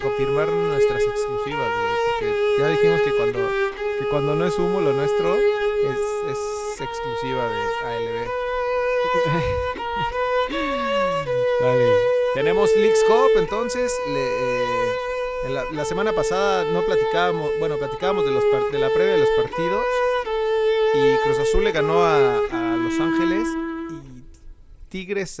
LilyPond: \new Staff \with { instrumentName = "violin" } { \time 4/4 \tempo 4 = 80 gis'2 ais'4 gis'4~ | gis'8 g'8 gis'2.~ | gis'4 ais'2 b'4~ | b'4 ais'8 b'8 cis''4 b'4~ |
b'8 a'4. b'2~ | b'4 a'2. | gis'4 a'4 b'4 a'4~ | a'4 gis'4 e'2 | }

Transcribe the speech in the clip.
confirmar nuestras exclusivas, güey, porque ya dijimos que cuando que cuando no es humo lo nuestro es, es exclusiva de ALB. Dale. Tenemos Leagues Cup, entonces le, eh, en la, la semana pasada no platicábamos, bueno, platicábamos de los de la previa de los partidos y Cruz Azul le ganó a, a Los Ángeles y Tigres